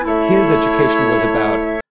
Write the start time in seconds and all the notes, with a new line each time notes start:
0.00 A3 E4
0.06 C#5 E5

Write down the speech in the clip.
his education was about